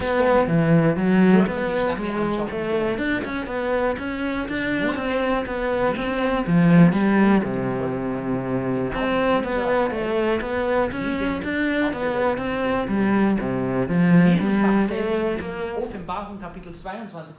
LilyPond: \new Staff \with { instrumentName = "cello" } { \time 4/4 \tempo 4 = 121 b4 e4 fis4 b4 | gis4 a4 d'8 cis'8 b4 | cis'4 d'4 c'4 b4 | c'4 f4 g4 c4~ |
c2 c'4 b4 | a4 b4 cis'4 d'4 | b4 c'4 g4 c4 | f4 g4 a4 ais4 | }